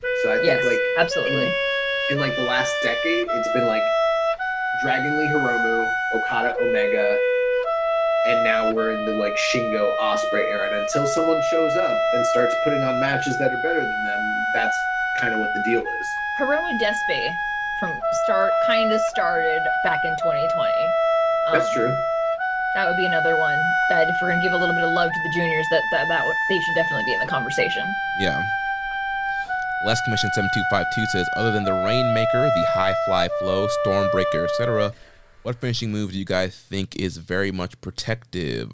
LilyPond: \new Staff \with { instrumentName = "clarinet" } { \time 4/4 \tempo 4 = 55 b'4 cis''4 d''4 e''4 | fis''2 b'4 e''4 | dis''2 e''2 | fis''2~ fis''8 gis''4.~ |
gis''8 e''4 fis''4 e''4.~ | e''8 fis''2~ fis''8 a''4~ | a''4 g''2 fis''4~ | fis''4 e''4. d''4. | }